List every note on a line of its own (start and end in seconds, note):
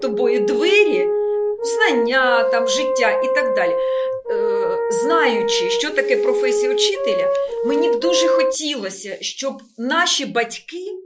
0.00 1.58 G#4
1.58 2.11 A#4
2.12 4.25 C5
4.25 5.85 A#4
5.87 6.93 G#4
6.93 7.47 C#5
7.48 8.00 A#4
8.00 8.54 C5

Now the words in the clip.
тобою двері, знання, там, життя і так далі. Е, знаючи, що таке професія учителя, мені б дуже хотілося, щоб наші батьки